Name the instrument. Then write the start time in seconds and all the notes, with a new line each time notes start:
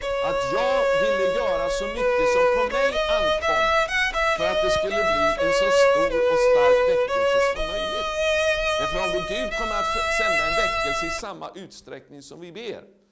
violin
0.01 C#5
1.96 B4
2.70 C#5
2.92 D#5
3.41 E5
3.88 F#5
4.13 E5
4.38 D#5
4.90 E5
5.37 C#5
6.10 B4
7.07 C#5
7.55 D#5
9.50 E5